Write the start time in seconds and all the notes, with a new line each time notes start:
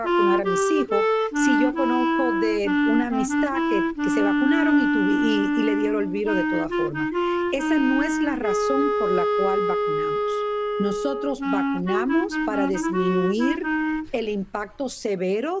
0.03 F4
0.42 G4
0.88 A4
1.31 D4
1.72 E4
2.63 D4
3.07 C4
3.27 D4
3.51 E4
3.95 D4
6.23 D#4
6.68 F4
6.91 D#4
7.11 F4
7.55 D#4
8.40 G#4
11.37 C#4
11.83 F#4
12.05 E4
12.27 D#4
12.49 C#4
12.71 D#4
12.81 E4
12.91 F#4
13.36 E4
13.59 D#4